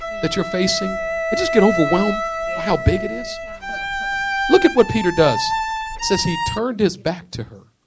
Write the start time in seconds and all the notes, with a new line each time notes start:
0.00 E5
3.59 G5
4.77 A5
5.99 A#5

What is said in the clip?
that you're facing and just get overwhelmed by how big it is? Look at what Peter does. It says he turned his back to her